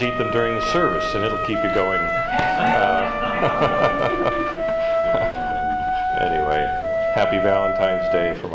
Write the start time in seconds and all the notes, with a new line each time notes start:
0.00 D#5
1.52 E5
2.27 F#5
3.02 D5
4.56 E5
5.33 F#5
6.81 E5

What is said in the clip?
eat them during the service, and it'll keep you going. Uh, Anyway, happy Valentine's Day from